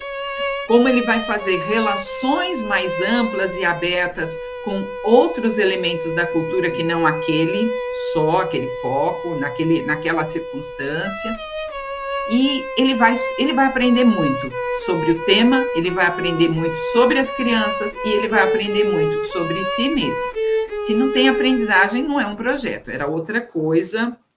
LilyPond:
\new Staff \with { instrumentName = "violin" } { \time 4/4 \tempo 4 = 87 cis''4 dis''4 cis''4 c''4~ | c''2 b'2~ | b'1~ | b'1 |
e''8 dis''8 cis''4 c''2 | cis''4 b'8 ais'8 b'4 fis'4 | b'4 cis''4 b'8 a'8 gis'4 | cis''4 b'8 a'8 gis'2 | }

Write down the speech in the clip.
como ele vai fazer relações mais amplas e abertas com outros elementos da cultura que não aquele, só aquele foco, naquele, naquela circunstância. E ele vai, ele vai aprender muito sobre o tema, ele vai aprender muito sobre as crianças e ele vai aprender muito sobre si mesmo. Se não tem aprendizagem, não é um projeto, era outra coisa,